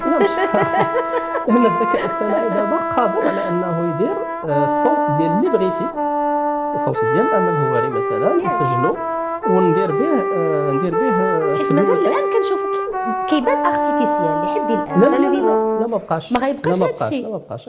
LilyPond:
\new Staff \with { instrumentName = "trombone" } { \time 4/4 \tempo 4 = 121 e'2. f'4 | e'1~ | e'4 d'2 e'4 | d'2 a'2 |
g'4 f'4 e'4 a'4 | g'2 a'4 g'4~ | g'2 fis'4 d'4~ | d'2 cis'4 a4 | }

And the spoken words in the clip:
لا مش لأن الذكاء الاصطناعي دابا قادر على أنه يدير آه، الصوت ديال اللي بغيتي الصوت ديال امل هواري مثلا نسجلو وندير به آه ندير به آه، حيت مازال الآن كنشوفوا كيبان artificiel لحد الآن لا لا لا, لا, لا ما بقاش. ما غيبقاش هذا الشيء لا ما بقاش.